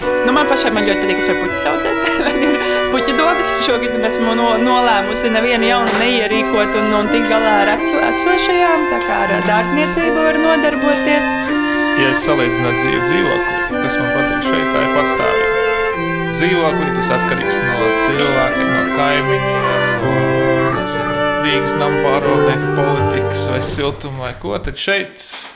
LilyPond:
<<
  \new Staff \with { instrumentName = "violin" } { \time 4/4 \tempo 4 = 81 b'4 fis''4 e''4 d''4 | e''4 d''2.~ | d''8 e''4 f''4 g''4 a''8~ | a''4. ais''4 a''4 ais''8~ |
ais''8 g''4 a''4 g''4 e''8~ | e''8 f''4 g''4 a''4 g''8~ | g''8 f''8 e''4 d''4 c''4 | d''4 ais'4 a'8 g'4. | }
  \new Staff \with { instrumentName = "trumpet" } { \time 4/4 fis'4 b'4. ais'8 b'4 | cis''4 b'2.~ | b'8 c''4 b'4 c''4.~ | c''4. d''4 dis''4 d''8~ |
d''8 c''2 d''4 c''8~ | c''2 b'8 a'4 b'8 | c''8 d''4 c''4 b'8 g'4 | a'4. g'8 fis'4 d'4 | }
  \new Staff \with { instrumentName = "cello" } { \time 4/4 d'8 e'8 fis'4 e'4 fis'4 | g'4 fis'2 g'4~ | g'4. f'4 g'4 f'8~ | f'2~ f'8 c''4 f'8~ |
f'8 g'4 f'4 d'4 g'8~ | g'8 a'4 g'4. f'4 | e'8 d'8 e'16 f'16 g'4 f'8 e'4 | d'2 c'8 ais4. | }
  \new Staff \with { instrumentName = "tuba" } { \time 4/4 b8 cis'8 d'4 cis'4 b4 | ais4 b2~ b8 g8~ | g8 c'4 d'4 e'4 f'8~ | f'8 f4 ais4 c'4 d'8~ |
d'8 e'4 f'4 b4 c'8~ | c'8 a4 e4 f4 g8 | a8 b8 c'4 g4 c4 | fis4 g4 d4 g,4 | }
>>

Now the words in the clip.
Nu, man pašai man ļoti patīk, ka es varu puķis audzēt. Man ir puķu dobas. Šogad esmu no, nolēmusi nevienu jaunu neierīkot un, un tikt galā ar eso, esošajām. Tā kā ar dārzniecību var nodarboties. Ja es salīdzinātu dzīvi dzīvoklī, kas man patīk šeit, tā ir patstāvība. Dzīvoklī tas atkarīgs no cilvēkiem, no kaimiņiem, no nezinu, Rīgas nama pārvaldnieka politikas vai siltuma vai ko. Tad šeit